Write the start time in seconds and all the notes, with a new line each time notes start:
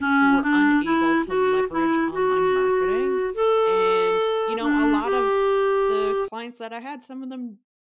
0.00 C#4
0.42 D4
0.83 E4
1.26 F#4
1.71 E4
2.12 F#4
3.34 A4
4.60 D4
5.03 G4